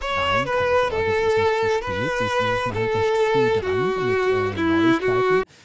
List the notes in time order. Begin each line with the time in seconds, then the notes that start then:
0.01 C#5
0.45 B4
0.90 A4
1.81 B4
2.73 A4
3.62 F#4
4.56 E4
5.00 F#4